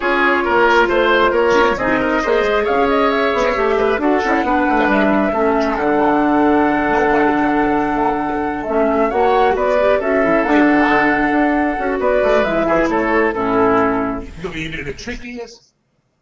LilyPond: <<
  \new Staff \with { instrumentName = "flute" } { \time 4/4 \tempo 4 = 135 cis''2 c''4 cis''4 | dis''2 f''8 dis''8 e''4~ | e''4 fis''2 e''4~ | e''4 fis''2.~ |
fis''2.~ fis''8 e''8~ | e''8 fis''4 d''4 e''4 fis''8~ | fis''2. d''4 | e''4 cis''4 a'2 | }
  \new Staff \with { instrumentName = "oboe" } { \time 4/4 gis'4 ais'4 c''4 ais'4 | gis'8 ais'8 c''4 cis''2~ | cis''8 b'8 a'4 b'2 | a'1~ |
a'1~ | a'8 cis''4 b'4 a'4.~ | a'2. b'4~ | b'8 gis'8 a'4 e'2 | }
  \new Staff \with { instrumentName = "clarinet" } { \time 4/4 f'1 | dis'4 gis'2. | g'4 fis'8 e'8 d'2 | cis'4 d'2.~ |
d'2.~ d'8 cis'8~ | cis'8 fis'4. g'8 fis'8 e'8 d'8~ | d'2~ d'8 fis'4. | e'2 cis'2 | }
  \new Staff \with { instrumentName = "bassoon" } { \time 4/4 cis'4 ais4 a4 ais4 | c'4 ais8 gis8 cis'4. b8 | a4 d'8 cis'8 b8 a8 g4 | a4 d2.~ |
d2.~ d8 a8~ | a8 ais4 b4 cis'4 d'8~ | d'8 d4 d'4 cis'8 b8 a8 | gis8 e8 a4 a,2 | }
>>